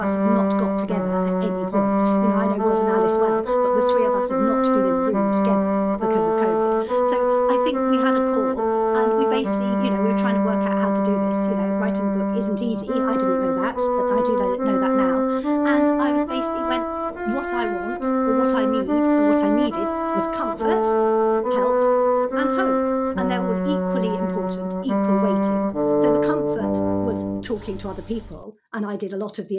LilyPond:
\new Staff \with { instrumentName = "bassoon" } { \time 4/4 \tempo 4 = 70 g4 fis4 g4 a4 | b4 c'4 g4 a4 | b4 c'4 a4 g4~ | g2. c'4 |
b4 c'4 d'4 e'4 | f'4 c'4 d'4 e'4 | a4 b4 c'4 fis4~ | fis4 g4 d4 g,4 | }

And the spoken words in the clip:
us have not got together at any point. You know, I know Roz and Alice well, but the three of us have not been in a room together because of COVID. So I think we had a call and we basically, you know, we were trying to work out how to do this. You know, writing a book isn't easy. I didn't know that, but I do know that now. And I was basically went, what I want or what I need or what I needed was comfort, help, and hope and they're all equally important, equal weighting. So the comfort was talking to other people, and I did a lot of the